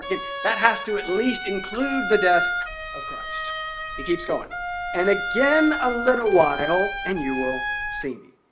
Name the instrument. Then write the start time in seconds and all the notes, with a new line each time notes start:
oboe
0.01 C#5
0.88 F#5
1.79 F5
2.65 D#5
4.49 F5
6.24 G5
7.15 G#5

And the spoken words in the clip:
Again, that has to at least include the death of Christ. He keeps going. And again, a little while, and you will see me.